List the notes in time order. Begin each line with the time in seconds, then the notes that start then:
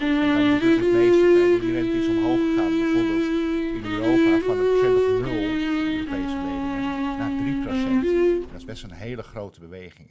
0.00 D4
0.60 E4
0.79 F4
1.61 E4
3.84 D#4
4.02 E4
4.41 F#4
5.25 D#4
6.07 C#4
7.68 C4
8.02 F4